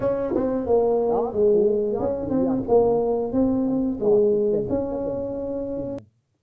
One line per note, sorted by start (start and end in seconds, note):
0.00 0.33 C#4
0.35 0.66 C4
0.66 1.32 A#3
1.32 1.99 G#3
1.99 2.29 C#4
2.29 2.63 C4
2.68 3.32 A#3
3.32 3.98 C4
4.00 4.66 G#3
4.69 5.98 C#4